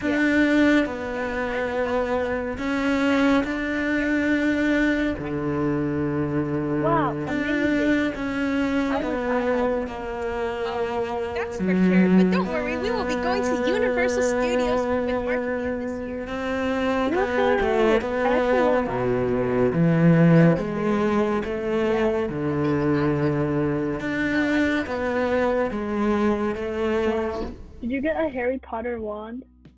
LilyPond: \new Staff \with { instrumentName = "cello" } { \time 4/4 \tempo 4 = 70 d'4 b2 cis'4 | d'2 d2~ | d8 d'4 cis'4 b4 ais8~ | ais4. fis4 b4.~ |
b2. c'4 | b8 a8 b4 b,4 e4 | gis4 a4 d2 | d'4 b4 gis4 a4 | }